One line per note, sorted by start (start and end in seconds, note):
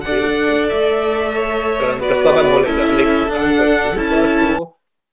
0.00 0.71 D4
0.00 1.99 A4
0.00 1.34 D5
0.00 0.65 F#5
0.68 1.99 A3
0.68 1.99 E5
1.35 1.99 C#5
1.99 2.64 B3
1.99 2.65 F#4
1.99 2.64 B4
1.99 2.65 D5
2.64 3.28 C#4
2.64 3.29 E4
2.64 4.59 A4
2.64 3.30 E5
3.28 3.93 D4
3.28 3.95 D4
3.34 3.98 F#5
3.95 4.59 C#4
3.95 4.59 E4
3.95 4.59 A5